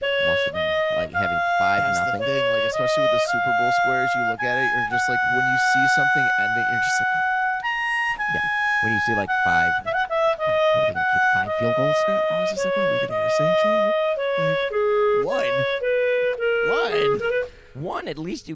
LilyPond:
\new Staff \with { instrumentName = "clarinet" } { \time 4/4 \tempo 4 = 110 cis''4 dis''4 f''2 | cis''4 dis''4 f''2 | gis''4 fis''2.~ | fis''2 ais''4 gis''4~ |
gis''4 fis''4 e''16 fis''16 e''8 dis''4 | fis''4 dis''2 cis''4 | dis''2 cis''4 gis'4 | cis''4 b'4 ais'4 gis'8 ais'16 b'16 | }